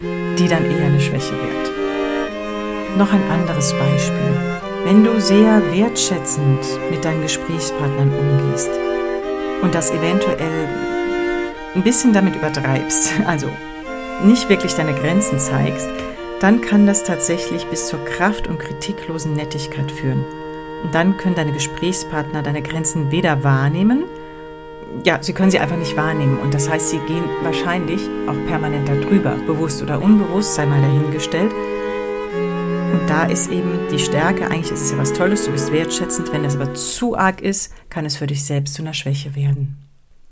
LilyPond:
<<
  \new Staff \with { instrumentName = "violin" } { \time 4/4 \tempo 4 = 52 c''4 dis''2 d''8 dis''16 f''16 | d''4 c''2 d''4 | dis''4 f''4 g''2 | f''4 dis''4 d''2 |
dis''1~ | dis''2 b'4 ais'4 | gis'2 ais'4 b'4 | cis''4 a'4 gis'4 fis'4 | }
  \new Staff \with { instrumentName = "violin" } { \time 4/4 gis'4 g'4 c''2 | b'4 g'4. gis'4 g'8~ | g'8 c''8 ais'2. | c''2 ais'2~ |
ais'1~ | ais'2~ ais'8 gis'4 g'8 | dis'2 g'4 gis'4~ | gis'4 fis'4 e'2 | }
  \new Staff \with { instrumentName = "viola" } { \time 4/4 f'4 dis'8 d'8 dis'4 gis'4 | g'8 f'8 dis'2 f'4 | dis'8 gis'8 g'16 f'8. dis'2 | c'2 f'2 |
g'1~ | g'2 dis'4.~ dis'16 cis'16 | b2 dis'2 | cis'2 b2 | }
  \new Staff \with { instrumentName = "cello" } { \time 4/4 f4 c'8 ais8 gis8 g8 f4 | g4 c4 c'4 b4 | c'4 d'4 dis'2 | a2 ais2 |
dis1~ | dis2 gis4 dis4 | gis,2 dis4 gis4 | f4 fis4 gis8 a8 b4 | }
>>